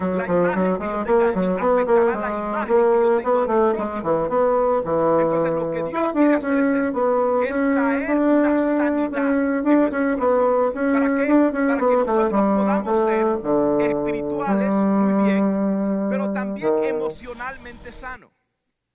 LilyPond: \new Staff \with { instrumentName = "bassoon" } { \time 4/4 \tempo 4 = 112 fis8 f8 fis8 gis8 ais8 fis8 b8 ais8 | gis4 ais4 b8 a8 gis8 e8 | b4 e2 e'8 d'8 | cis'4 b4 cis'4 d'4~ |
d'4 cis'4 d'8 cis'8 b4 | cis'4 d'8 cis'8 b8 a8 g4 | a4 d2 g4~ | g2. dis4 | }